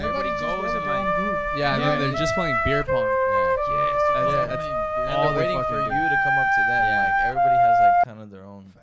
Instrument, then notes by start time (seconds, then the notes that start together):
flute
0.02 D5
2.12 E5
2.87 C5
3.56 D5
4.47 D#5
5.89 G5
7.34 F5